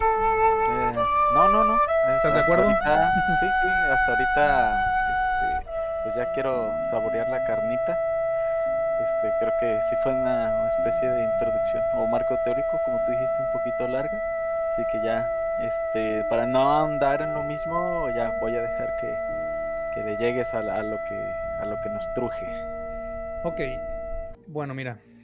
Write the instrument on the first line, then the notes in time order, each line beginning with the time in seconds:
flute
0.00 A4
0.95 D5
1.87 E5
2.80 F#5
5.65 E5